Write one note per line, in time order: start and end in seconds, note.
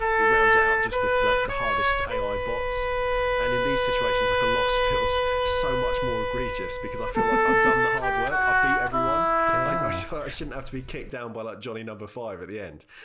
0.00 0.89 A4
0.92 1.48 B4
1.48 2.07 C#5
2.09 7.14 B4
7.14 8.01 A4
8.01 8.30 G4
8.30 8.89 F#4
8.91 10.10 E4